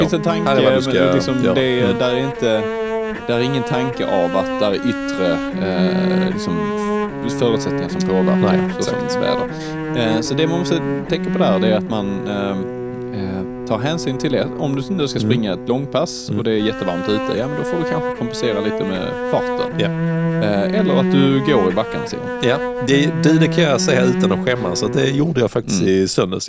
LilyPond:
\new Staff \with { instrumentName = "cello" } { \time 4/4 \tempo 4 = 76 gis4 cis'4 ais4 a4 | ais4 c'4 cis'4 fis4 | gis4 cis4 fis4 b4 | dis4 cis4 fis4 b,4~ |
b,1~ | b,4 c'4 b4 a4 | b4 e4 fis4 gis8 ais8 | b4 e4 fis4 b,4 | }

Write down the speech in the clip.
finns en tanke, Här är men liksom, det, är- Mm. där är inte där är ingen tanke av att där är yttre eh, liksom, förutsättningar som påverkar, Nej, såsom väder. Eh, så det man måste tänka på där det är att man eh, eh, tar hänsyn till det. Om du nu ska Mm. springa ett långpass Mm. och det är jättevarmt ute, ja men då får du kanske kompensera lite med farten. Eh, eller att du går i backarna Simon. Ja, det, det kan jag säga utan att skämmas. att Det gjorde jag faktiskt Mm. i söndags.